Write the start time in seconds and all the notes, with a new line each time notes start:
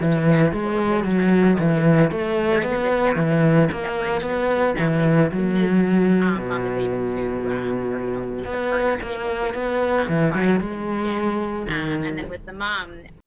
0.00 E3
0.52 G#3
1.04 F#3
1.59 E3
2.11 A3
2.62 B3
3.15 E3
3.71 A#3
4.21 B3
4.78 E3
5.31 F#3
6.35 B2
8.44 B3
9.02 A#3
9.53 B3
10.08 E3
10.34 F#3
10.60 G#3
11.67 D#3